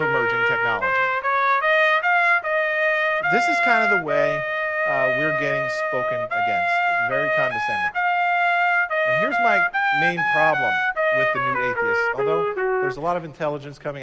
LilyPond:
\new Staff \with { instrumentName = "trumpet" } { \time 4/4 \tempo 4 = 148 ais'2 c''4 cis''4 | dis''4 f''4 dis''2 | f''2 dis''2~ | dis''2.~ dis''8 f''8~ |
f''4. dis''4 gis''4 f''8~ | f''2 dis''4 f''4 | g''4 gis''4 fis''4 dis''4 | cis''8 b'8 ais'4 gis'4 fis'4 | }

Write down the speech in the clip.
emerging technology. This is kind of the way uh, we're getting spoken against. Very condescending. And here's my main problem with the new atheists. Although there's a lot of intelligence coming